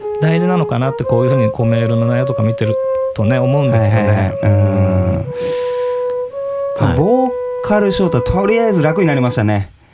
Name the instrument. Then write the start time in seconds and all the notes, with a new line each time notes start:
horn
0.00 G#4
0.82 A#4
1.02 C5
1.57 C#5
2.62 C5
3.15 C#5
3.91 C5
4.21 C#5
5.25 B4
6.30 C#5
6.82 B4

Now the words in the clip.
大事なのかなってこういうふうにこうメールの内容とか見てるとね思うんだけどね。ボーカルショートとりあえず楽になりましたね。